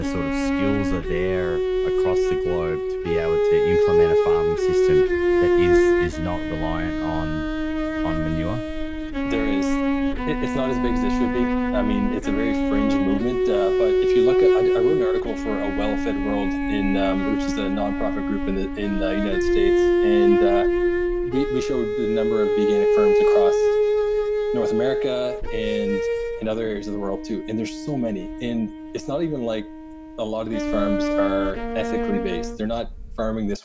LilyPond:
\new Staff \with { instrumentName = "viola" } { \time 4/4 \tempo 4 = 59 cis'4 fis'2 gis'4~ | gis'8 fis'8 f'4 dis'2~ | dis'4 cis'4 b2 | cis'4 fis'2 cis'4~ |
cis'2~ cis'8 dis'8 f'4~ | f'4 gis'2.~ | gis'4 ais'4 dis'2~ | dis'2 d'4 ais4 | }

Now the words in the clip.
the sort of skills are there across the globe to be able to implement a farming system that is is not reliant on on manure? There is it's not as big as it should be. I mean, it's a very fringe movement. Uh, but if you look at, I, I, wrote an article for a well-fed world in, um, which is a nonprofit group in the in uh, United States, and uh, we we showed the number of veganic firms across North America and in other areas of the world too. And there's so many, and it's not even like a lot of these farms are ethically based. They're not farming this